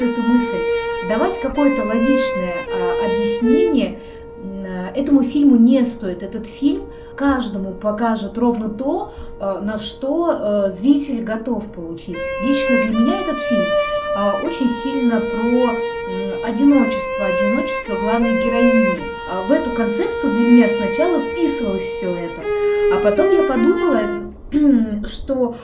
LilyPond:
\new Staff \with { instrumentName = "violin" } { \time 4/4 \tempo 4 = 79 ais'2 c''4. ais'8~ | ais'8 a'8 ais'2.~ | ais'1~ | ais'1 |
c''4 d''2 ais'4~ | ais'2 c''4. ais'8 | c''4 ais'2.~ | ais'4. gis'4 g'8 f'4 | }